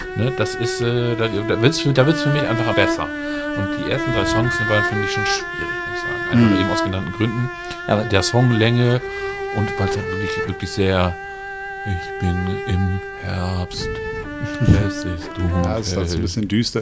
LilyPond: \new Staff \with { instrumentName = "cello" } { \time 4/4 \tempo 4 = 122 fis'2 e'2 | d'4 e'4 d'2 | e'4 f'4 g'4 f'4~ | f'4 e'4 f'2~ |
f'2~ f'16 g'4.~ g'16~ | g'16 a'4 g'2~ g'8.~ | g'1 | a'4 d'2 e'8 c'8 | }